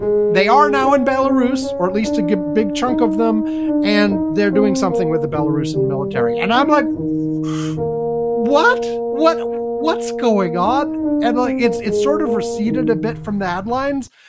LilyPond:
\new Staff \with { instrumentName = "tuba" } { \time 4/4 \tempo 4 = 147 gis2 cis'4 c'4 | cis'4 d'2 dis'4~ | dis'4 d'4 dis'4 c'4 | ais4 dis4 g4 ais4 |
dis'4 dis2 ais4~ | ais1~ | ais2 dis'4 d'4 | c'8 ais8 gis4 ais4 dis4 | }